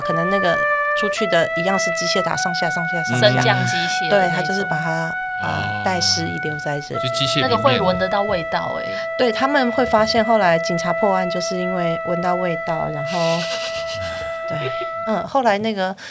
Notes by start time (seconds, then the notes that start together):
0.00 D5
1.16 E5
2.31 F#5
6.92 E5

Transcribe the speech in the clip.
可能那个出去的一样是机械塔，上下上下上下。升降机械。对，它就是把它啊带尸遗留在这里。就机械那个会闻得到味道哎、欸。对，他们会发现，后来警察破案就是因为闻到味道，然后。对，嗯，后来那个